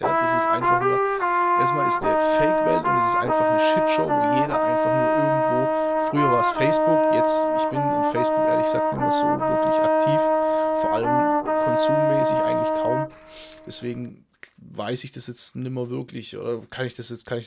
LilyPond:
\new Staff \with { instrumentName = "trombone" } { \time 4/4 \tempo 4 = 147 e'4. f'8 g'4 f'4~ | f'4 dis'2 f'4 | dis'2 d'4 dis'4~ | dis'2. f'4 |
dis'2. d'4 | dis'2 d'4 dis'4~ | dis'2. d'4 | dis'1 | }